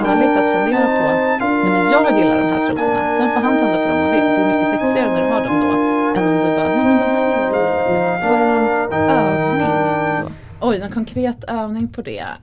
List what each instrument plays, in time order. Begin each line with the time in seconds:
0.00 tuba D4, trombone D4, horn A#4, trumpet G5
0.71 tuba C4, trombone D#4, horn C5, trumpet A5
1.39 tuba D4, trombone F4, horn A#4, trumpet F5
2.04 trombone D#4, tuba D#4, trumpet G5
2.76 tuba A#3, trombone D4, trumpet G#5
3.43 tuba D#4, trombone D#4, trumpet G5
4.12 tuba D4
4.78 tuba C4, horn C5, trumpet G#5
5.47 tuba D4, trombone F4, horn A#4
6.15 tuba D#4, trombone D#4, trumpet G5
6.82 tuba C4, horn C5
7.50 tuba G#3, trumpet F5
7.87 tuba F3
8.21 tuba A#3, trombone D4, horn A#4
8.90 tuba D#3, trombone D#4, trumpet G5
9.57 trombone D4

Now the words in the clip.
härligt att fundera på Nej men jag gillar de här trosorna. Sen får han tända på dem om han vill. Det är mycket sexigare när du har dem då. Än om du bara, ja men de här gillar ju vi att jag har. Har du någon övning då? Oj, en konkret övning på det.